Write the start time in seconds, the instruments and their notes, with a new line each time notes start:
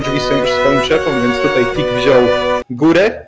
0.00 cello B3, viola F#4, violin B4 D#5
0.44 violin E5
0.88 cello A#3, violin C#5 F#5
1.74 cello B3, violin B4 D5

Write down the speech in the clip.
drzwi swoim, szefom, więc tutaj Tik wziął górę,